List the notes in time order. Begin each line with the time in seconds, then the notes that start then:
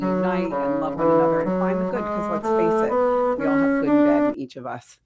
0.00 F#3
0.49 C#3
0.96 E3
1.44 F#3
1.93 G#3
2.42 A3
2.88 B3
3.37 C#4
3.85 D4